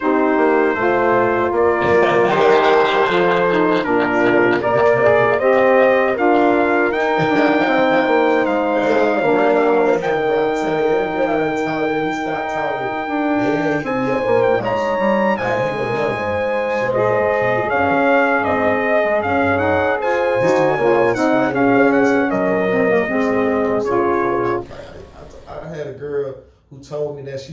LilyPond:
<<
  \new Staff \with { instrumentName = "trumpet" } { \time 4/4 \tempo 4 = 78 c''2 d''4 c''4~ | c''4 ais'4 d''4 dis''4 | f''4 g''2 f''4~ | f''4 g''2.~ |
g''2 gis''8. g''16 ais''4 | gis''2 dis''4 f''4 | dis''4 f''8 fis''8 gis''4. fis''8 | f''8 fis''8 dis''2 cis''4 | }
  \new Staff \with { instrumentName = "horn" } { \time 4/4 g'4 c''4 ais'2 | a'4 f'4 d''4 c''4 | ais'2 c''2 | ais'1~ |
ais'2 c''4 cis''4 | c''8 ais'8 c''2 cis''4 | dis''4 cis''4 c''4 cis''8 dis''8 | gis'4 ais'4 gis'2 | }
  \new Staff \with { instrumentName = "saxophone" } { \time 4/4 dis'4 f'2 g'4 | f'8 dis'8 d'4 ais'8 gis'8 g'4 | f'4 dis'2. | d'4 dis'2.~ |
dis'1~ | dis'2 gis'2~ | gis'2~ gis'8 fis'8 f'8 dis'8 | cis'4. c'16 ais16 c'4 f'4 | }
  \new Staff \with { instrumentName = "bassoon" } { \time 4/4 c'8 ais8 a4 ais4 dis4 | f4 ais,4 ais4 c'4 | d'4 dis'8 d'8 c'8 ais8 gis4 | ais4 dis2. |
dis'4 d'4 c'8 ais8 gis8 g8 | gis2. cis'4 | c'8. gis16 cis'8 dis'8 f'8 dis'8 ais8 c'8 | cis'4 fis4 gis4 cis4 | }
>>